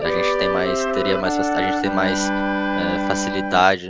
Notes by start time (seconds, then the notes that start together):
0.00 B3 G4 D5
0.62 C4 C5 E5
0.94 B4
1.21 D4 A4 F#5
1.82 G3 B4 G5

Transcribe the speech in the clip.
A gente tem mais, teria mais, a gente tem mais uh, facilidade.